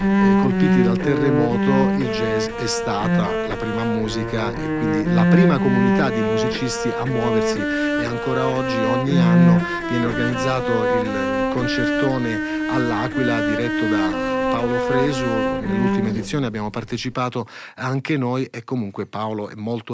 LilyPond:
\new Staff \with { instrumentName = "cello" } { \time 4/4 \tempo 4 = 119 g4 fis4 d4 g4 | a4 ais4 f8 a8 ais4 | ais,4 dis4 f4 g4 | a4 ais4 a4 d'4 |
ais4 c'4 f4 f'8 e'8 | d'8 c'8 b4 c'4 d'4 | dis'2 d'4 dis'4 | c'4 b4 c'4 g4 | }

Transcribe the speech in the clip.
eh, colpiti dal terremoto, il jazz è stata la prima musica e quindi la prima comunità di musicisti a muoversi e ancora oggi ogni anno viene organizzato il concertone all'Aquila diretto da Paolo Fresu, nell'ultima edizione abbiamo partecipato anche noi e comunque Paolo è molto